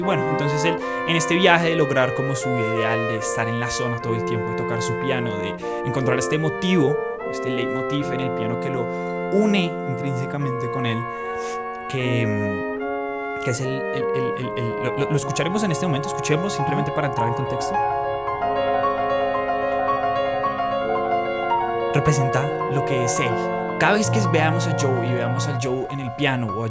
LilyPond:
<<
  \new Staff \with { instrumentName = "trumpet" } { \time 4/4 \tempo 4 = 75 c''4 d''4 dis''4 f''8 dis''8 | d''4 c''2 d''4~ | d''4 e''4 f''2~ | f''4 cis''2 dis''4 |
f''4 dis''8 cis''8 c''4 cis''4~ | cis''2. dis''4~ | dis''2 f''4 cis''4 | c''2 ais'2 | }
  \new Staff \with { instrumentName = "horn" } { \time 4/4 g'8 a'8 b'4 c''2~ | c''8 ais'8 a'2 f'4 | ais'8 a'8 g'4 a'2~ | a'4 ais'2 gis'4~ |
gis'4 ais'4 gis'2~ | gis'1~ | gis'2 f'2 | fis'4 f'8 dis'8 cis'2 | }
  \new Staff \with { instrumentName = "trombone" } { \time 4/4 dis'4 f'4 g'4 f'4~ | f'2~ f'8 dis'8 d'8 c'8 | ais4 c'2.~ | c'4 f'4 fis'4 dis'4 |
cis'4 ais4 dis'4 f'4~ | f'2. c'4~ | c'2. ais4~ | ais4 a4 f2 | }
  \new Staff \with { instrumentName = "tuba" } { \time 4/4 c'2~ c'8 ais8 a4 | ais4 f2 ais8 a8 | g8 a8 ais8 c'8 f2~ | f4 ais2 c'4 |
cis'4 g4 gis4 cis4~ | cis2 cis'4 gis4~ | gis2 a4 ais4 | dis4 f4 ais,2 | }
>>